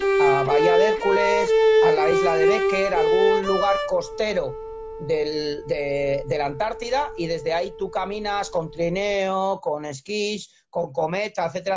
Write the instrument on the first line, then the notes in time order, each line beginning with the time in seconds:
violin
0.00 G4
0.48 A4
1.00 A#4
1.47 A4
1.96 G4
2.94 A4
3.43 D5
3.91 A4